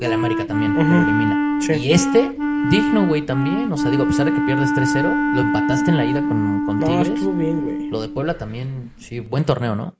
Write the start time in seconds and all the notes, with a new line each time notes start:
0.00 E4
0.47 D4
1.85 C#4
2.36 D4
3.25 C#4
3.71 D4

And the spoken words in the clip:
El América también, lo elimina. Sí. Y este, digno, güey, también. O sea, digo, a pesar de que pierdes 3-0, lo empataste en la ida con, con No, Tigres. estuvo bien, güey. Lo de Puebla también, sí, buen torneo, ¿no?